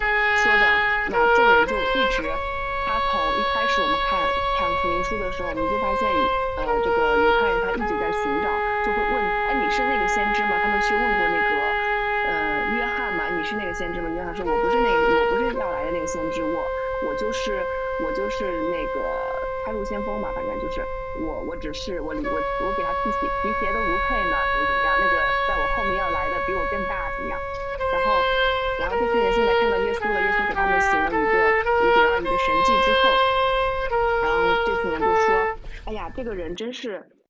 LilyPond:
\new Staff \with { instrumentName = "oboe" } { \time 4/4 \tempo 4 = 54 gis'4 ais'8 c''8 cis''2~ | cis''4 c''4 ais'4 gis'4~ | gis'1~ | gis'4 ais'4 c''2~ |
c''1 | cis''1~ | cis''4 c''4 ais'4 gis'8 g'8 | a'8 ais'8 c''4. ais'4 a'8 | }